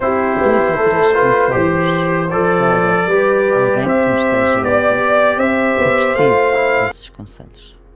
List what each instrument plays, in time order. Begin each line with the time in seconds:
0.00 tuba C4, trombone E4, horn G4, trumpet C5
0.40 tuba B3
0.75 tuba A3, horn A4
1.13 trombone F4, horn B4
1.50 tuba E3, trombone G4, horn C5
2.30 tuba F3, trombone A4, trumpet D5
3.06 tuba G3, trombone G4, horn B4
3.84 tuba C4, horn C5, trumpet E5
4.62 tuba B3, horn D5, trumpet D5
5.37 tuba C4, horn C5, trumpet E5
5.77 tuba B3
6.15 tuba A3, trombone F4, trumpet F5
6.53 trombone E4